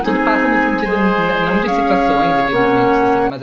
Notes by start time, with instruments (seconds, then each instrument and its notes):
0.00 bassoon C4, clarinet D#4, oboe G#4, flute G#5
0.84 bassoon G#3, clarinet G#4, oboe C5
1.64 bassoon C#4, oboe C#5, flute F5
2.51 bassoon A#3, clarinet C#4, flute F#5